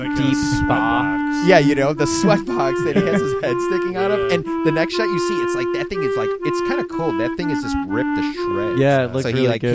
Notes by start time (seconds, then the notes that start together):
0.00 D4
1.94 E4
2.45 F4
2.93 G4
3.44 F4
3.93 G4
4.42 E4
4.90 F4
5.91 G4
6.38 F4
6.88 E4
7.37 D4
7.61 C#4
7.86 D4
8.33 F4